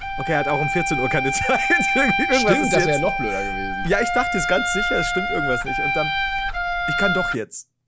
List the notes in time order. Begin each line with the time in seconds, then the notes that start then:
0.00 G5
3.91 F5
5.65 G5
6.53 F5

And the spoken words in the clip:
okay, er hat auch um 14 Uhr keine Zeit. stimmt, das wäre noch blöder gewesen. Ja, ich dachte es ganz sicher, es stimmt irgendwas nicht. Und dann, ich kann doch jetzt.